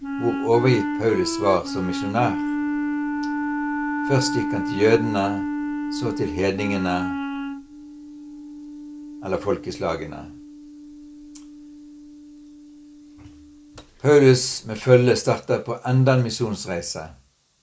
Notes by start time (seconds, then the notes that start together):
0.00 C#4
0.49 D4
1.04 E4
1.62 C#4
2.15 D4
6.53 C#4
7.60 D4